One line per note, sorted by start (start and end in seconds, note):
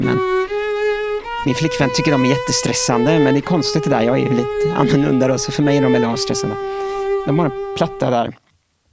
0.02 0.47 F#4
0.47 1.20 G#4
1.23 1.46 A#4
1.46 2.89 B4
2.89 3.38 A4
3.44 5.60 G#4
5.60 6.09 A4
6.11 8.06 G4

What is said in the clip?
Men min flickvän tycker de är jättestressande, men det är konstigt det där. Jag är ju lite annorlunda då, så för mig är de väldigt avstressande. De har en platta där.